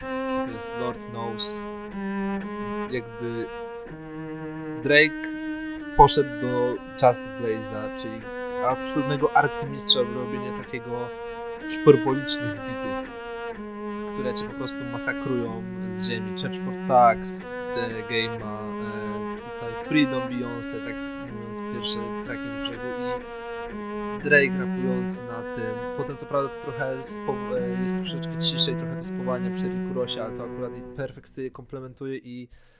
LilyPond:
\new Staff \with { instrumentName = "cello" } { \time 4/4 \tempo 4 = 62 c'8 ais8 gis4 g8 gis8 ais4 | dis4 dis'4 d'4 c'4~ | c'8 b8 c'8 ais8 gis4 ais4 | dis'8 d'8 c'8 ais8 gis4 cis'4 |
fis2 b8 ais8 gis4 | ais8 c'8 cis'4 gis4 cis'8 b8 | ais8 gis8 fis4 b4 ais4 | gis8 fis8 e4 fis4 b,4 | }